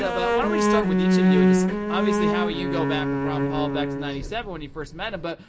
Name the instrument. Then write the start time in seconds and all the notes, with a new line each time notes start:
cello
0.00 A#3
0.42 G#3
0.83 F#3
1.71 G#3
2.51 C#3